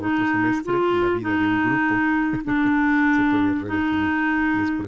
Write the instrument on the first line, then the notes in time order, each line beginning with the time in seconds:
clarinet
0.00 D#4
0.64 F4
1.21 D#4
2.44 D4
3.66 D#4